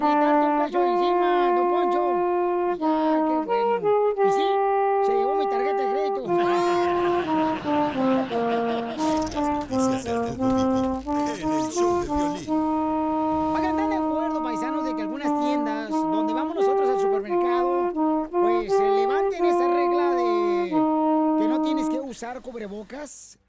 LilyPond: \new Staff \with { instrumentName = "saxophone" } { \time 4/4 \tempo 4 = 87 d'4 f'2. | dis'4 ais'8 gis'8 g'2~ | g'4 f'4. dis'8 d'8 c'8 | ais4 dis'8 d'8 c'8 ais8 c'4 |
d'8 dis'8 f'8 d'8 dis'2~ | dis'2 d'4 dis'4 | g'4 f'4 dis'8 f'8 g'4 | f'2 dis'2 | }